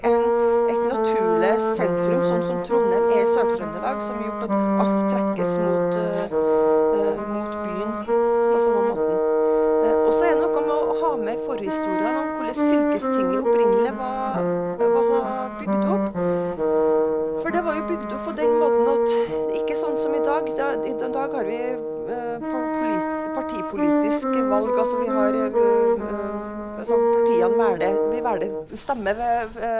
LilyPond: \new Staff \with { instrumentName = "bassoon" } { \time 4/4 \tempo 4 = 67 ais4 a4 f4 ais4 | gis4 g4 f4 dis4 | gis4 ais4 dis2~ | dis4 dis'4 d'8 c'8 ais8 gis8 |
f8 ais8 gis8 g8 f8 dis4 gis8~ | gis8 ais4 dis2~ dis8~ | dis4 dis'4. d'8 c'8 b8 | c'8 ais8 gis4 ais4 dis4 | }